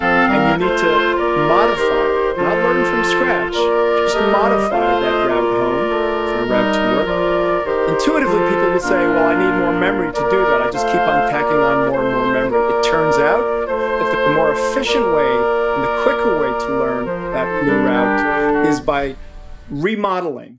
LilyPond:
<<
  \new Staff \with { instrumentName = "flute" } { \time 4/4 \tempo 4 = 102 f''4 c''4 d''4 c''4~ | c''2 d''4 dis''4 | f''8 dis''8 d''2 dis''4 | d''4 c''2 ais'4~ |
ais'4~ ais'16 d''4 f''4 d''8.~ | d''16 c''4 d''2 c''8.~ | c''4~ c''16 d''2~ d''8.~ | d''4 c''4 ais'4 a'4 | }
  \new Staff \with { instrumentName = "oboe" } { \time 4/4 a'8 ais'8 c''4 ais'2 | a'2 ais'2 | c''4 ais'2.~ | ais'2 a'4 f'4~ |
f'4~ f'16 ais'4 c''4 ais'8.~ | ais'16 c''4 ais'2 c''8.~ | c''4~ c''16 ais'2~ ais'8.~ | ais'4. a'4 g'4 fis'8 | }
  \new Staff \with { instrumentName = "clarinet" } { \time 4/4 c'4 f'2 g'4 | f'2. g'4 | f'2. dis'4 | f'4 g'4 f'4 d'4~ |
d'4~ d'16 f'2~ f'8.~ | f'1~ | f'1~ | f'4.~ f'16 dis'16 d'2 | }
  \new Staff \with { instrumentName = "bassoon" } { \time 4/4 f8 g8 a4 ais4 dis4 | f2 ais4 a8 g8 | a4 ais4 a4 g4 | f4 dis4 f4 ais,4~ |
ais,4~ ais,16 ais4 a4 ais8.~ | ais16 a4 ais2 a8.~ | a4~ a16 ais2~ ais8.~ | ais4 f4 g4 d4 | }
>>